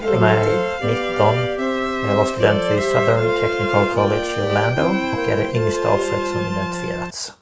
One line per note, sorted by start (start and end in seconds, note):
0.00 0.80 A3
0.00 0.79 A4
0.00 0.81 C5
0.00 1.57 F5
0.79 1.57 B3
0.79 2.37 G4
0.79 1.59 D5
1.57 2.36 C4
1.57 3.96 C5
1.57 2.36 E5
2.38 2.76 F3
2.38 2.78 A4
2.38 2.77 D5
2.76 3.15 G3
2.76 3.17 G4
2.76 3.17 E5
3.16 3.92 A3
3.16 4.36 F4
3.16 3.96 F5
3.92 4.71 A#3
3.92 4.75 D5
3.92 5.53 G5
4.37 4.74 G4
4.74 5.14 C4
4.74 5.53 E4
4.74 7.11 C5
5.14 5.53 A#3
5.53 5.92 A3
5.53 7.11 F4
5.53 7.11 A5
5.92 6.31 G3
6.34 7.11 F3